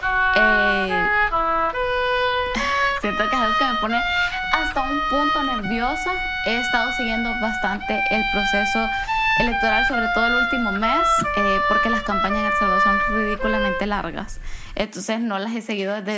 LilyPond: \new Staff \with { instrumentName = "oboe" } { \time 4/4 \tempo 4 = 139 fis'2 gis'4 e'4 | b'2 cis''4 dis''4~ | dis''4 f''4 fis''4 dis''4~ | dis''4 fis''2.~ |
fis''2 g''2~ | g''4 a''4 g''4 f''4~ | f''4 e''4 d''2 | e''8 d''2~ d''8 c''4 | }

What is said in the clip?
eh, siento que es algo que me pone hasta un punto nerviosa. He estado siguiendo bastante el proceso electoral, sobre todo el último mes, eh, porque las campañas en El Salvador son ridículamente largas. Entonces no las he seguido desde...